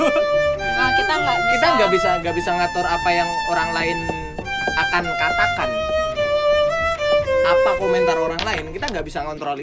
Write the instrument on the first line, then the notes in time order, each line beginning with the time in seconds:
violin
0.00 D5
0.58 G5
1.12 F5
1.67 E5
2.27 A5
4.44 G5
5.04 F5
5.59 D#5
6.15 D5
6.69 E5
6.97 D5
7.24 C5
7.80 B4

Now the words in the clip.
nah, kita nggak bisa. kita nggak bisa nggak bisa ngatur apa yang orang lain akan katakan apa komentar orang lain kita nggak bisa ngontrol